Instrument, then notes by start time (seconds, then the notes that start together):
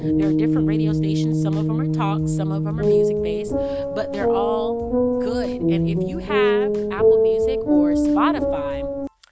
tuba
0.00 D#3
2.78 G#3
3.50 C#4
4.21 A#3
4.90 B3
5.59 E3
5.94 F#3
6.28 G#3
6.98 A3
7.65 D4
8.38 C#4